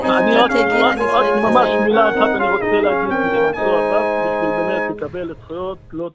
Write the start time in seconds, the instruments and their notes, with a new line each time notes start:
0.00 tuba C4, trombone D#4, horn C5, trumpet G#5
0.46 trombone C#4, tuba C#4, horn G#4, trumpet F5
0.69 tuba C4, trombone D#4
0.96 tuba A#3, trombone F4, horn C#5, trumpet G#5
1.18 tuba G#3
1.42 tuba F#3, trombone D#4, horn C5
1.66 tuba G#3
1.89 tuba A#3, trombone C#4, horn A#4, trumpet F#5
2.14 tuba C4, trombone D#4
2.36 tuba C#4, trombone F4, horn G#4, trumpet F5
2.61 trombone D#4, tuba D#4, trumpet D#5
2.82 tuba C#4, trombone C#4, trumpet F5
3.08 tuba C4, horn A#4, trumpet G5
3.34 tuba A#3
3.53 tuba G#3, trombone D#4, horn C5, trumpet G#5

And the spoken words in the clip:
אני רק, אסטרטגי, רק, אני רק חייבת ממש לסיים. מילה אחת אני רוצה להגיד למנסור עבאס, בשביל באמת לקבל זכויות, לא